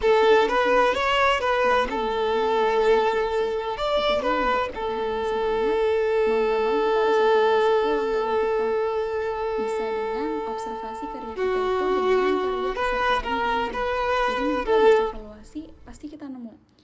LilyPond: \new Staff \with { instrumentName = "violin" } { \time 4/4 \tempo 4 = 127 a'4 b'4 cis''4 b'4 | a'1 | d''4 b'4 a'2~ | a'1~ |
a'1~ | a'1 | fis'2. b'4 | ais'4 b'2 a'4 | }